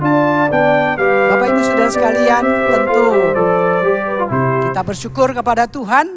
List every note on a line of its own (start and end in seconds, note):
0.00 0.48 D4
0.00 0.48 F4
0.00 0.97 D5
0.00 0.51 A5
0.51 0.97 B3
0.51 0.98 D4
0.51 0.97 G5
0.97 1.45 G3
0.97 2.86 G4
0.97 1.44 B4
0.97 1.44 F5
1.44 1.92 C4
1.44 1.91 C5
1.44 1.93 E5
1.93 2.39 B3
1.93 2.41 D5
2.39 2.63 C4
2.39 4.06 C5
2.39 2.86 E5
2.66 2.88 B3
2.86 3.11 A3
2.86 3.10 F4
2.86 3.10 F5
3.10 3.35 G3
3.10 3.34 G4
3.10 3.34 E5
3.34 3.81 F3
3.34 3.82 A4
3.34 4.29 D5
3.81 4.29 G3
3.81 4.18 G4
4.06 4.29 B4
4.18 4.28 F4
4.28 4.77 C3
4.28 4.75 E4
4.28 4.77 G4
4.28 4.79 C5